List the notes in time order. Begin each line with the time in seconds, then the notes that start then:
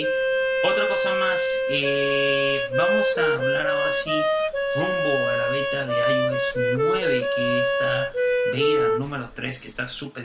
0.00 C5
1.82 C#5
2.71 C5
3.15 A#4
3.38 C5
3.63 C#5
4.06 D#5
4.52 C#5
5.87 D5
6.30 C#5
6.54 B4
6.77 A4
7.01 B4
7.21 C#5
8.14 B4
8.56 A4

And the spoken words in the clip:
Otra cosa más, eh, vamos a hablar ahora sí rumbo a la beta de iOS 9 que está beta número 3 que está súper